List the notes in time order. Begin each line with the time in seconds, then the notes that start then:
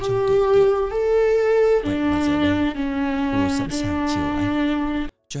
0.00 G4
0.91 A4
1.83 D4
2.75 C#4
3.70 D4